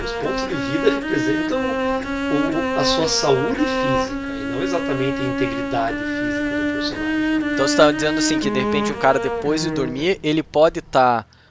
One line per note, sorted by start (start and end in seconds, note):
0.00 0.24 A#3
0.24 0.49 C4
0.51 1.02 C#4
1.02 1.51 D#4
1.51 2.03 C4
2.03 2.52 C#4
2.52 3.03 C4
3.03 3.54 A#3
3.57 4.07 C4
4.07 5.87 C#4
5.88 6.91 D4
6.95 7.41 D#4
7.41 7.91 D4
7.91 8.41 D#4
8.41 8.93 G#3
8.93 9.44 A#3
9.46 9.98 D#3